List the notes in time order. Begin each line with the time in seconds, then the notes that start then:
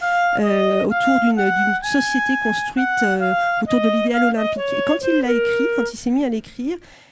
0.00 F5
0.41 D#5
0.89 F5
1.35 F#5
1.81 G#5
2.75 F#5
3.19 F5
3.65 D#5
4.12 F5
4.35 D#5
4.56 C#5
5.01 C5
5.25 A#4